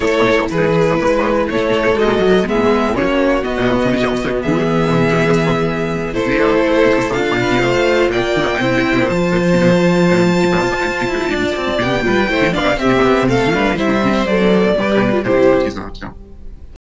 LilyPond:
<<
  \new Staff \with { instrumentName = "violin" } { \time 4/4 \tempo 4 = 122 cis''4 b'2 cis''4 | dis''4 e''4 cis''4 dis''4~ | dis''4 e''2.~ | e''8 c''2 f''4.~ |
f''8 g''2 a''4.~ | a''1 | g''4. f''8 e''4 f''4 | e''4 d''2 c''4 | }
  \new Staff \with { instrumentName = "violin" } { \time 4/4 a'4 gis'4 b'4 a'4~ | a'4 gis'4 fis'2~ | fis'4 gis'2.~ | gis'8 a'2~ a'8 b'8 c''8~ |
c''8 d''4 c''2~ c''8~ | c''2. d''4~ | d''8 b'8 c''8 d''8 g'4 a'8 b'8 | c''2 b'4 g'4 | }
  \new Staff \with { instrumentName = "viola" } { \time 4/4 e'1 | fis'4 b4 cis'4 b4~ | b1~ | b8 e'2 f'4.~ |
f'4. e'4 f'4.~ | f'1 | g'8 f'8 e'8 d'8 c'4. d'8 | e'8 c'8 a'4 g'8. f'16 e'4 | }
  \new Staff \with { instrumentName = "cello" } { \time 4/4 a4 e4 gis4 a4 | gis8 fis8 gis4 ais4 b4 | b,4 e2.~ | e8 a2 d'4 a8~ |
a8 ais4 c'4 f4.~ | f4. f'4 e'8 d'8 c'8 | b8 g8 a8 b8 c'8 b8 a4 | g4 fis4 g4 c4 | }
>>